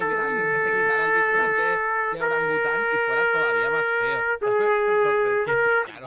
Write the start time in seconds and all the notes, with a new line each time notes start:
0.00 A4
2.20 A#4
4.41 G#4
5.47 A#4